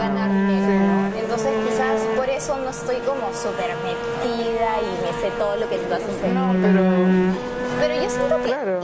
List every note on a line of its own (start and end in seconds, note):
0.00 1.11 G3
1.11 2.22 A3
2.22 6.18 A#3
6.24 7.34 F#3
7.34 8.47 B3